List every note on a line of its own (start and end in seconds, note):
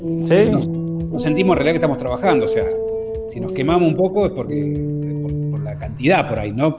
0.00 1.11 E3
1.13 2.23 B3
2.23 3.34 A3
3.37 4.45 F#3
4.45 5.57 D3